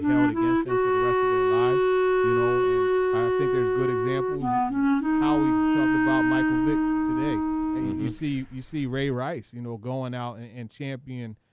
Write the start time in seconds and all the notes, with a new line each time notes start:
0.00 D4
0.32 E4
0.66 F#4
4.39 B3
4.70 C#4
5.00 D#4